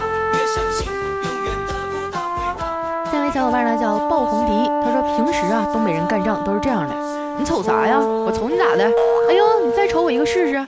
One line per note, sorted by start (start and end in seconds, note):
0.00 0.84 A4
0.86 2.12 G4
2.12 2.55 F4
2.57 3.37 E4
3.37 7.60 D4
7.62 8.46 A3
8.46 10.55 A#3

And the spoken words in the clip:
位小伙伴呢叫爆红迪，他说平时啊东北人干仗都是这样的，你瞅啥呀？我瞅你咋的？哎呦，你再瞅我一个试试？